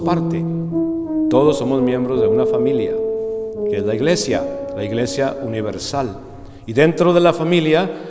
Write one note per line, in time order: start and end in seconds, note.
0.00 0.71 E3
0.71 1.05 E4
1.05 1.40 D#4
1.43 1.77 C#4
1.77 2.12 B3
2.14 3.55 A3
3.55 4.27 G#3
4.31 5.74 C#4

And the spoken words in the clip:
parte. Todos somos miembros de una familia, que es la iglesia, la iglesia universal. Y dentro de la familia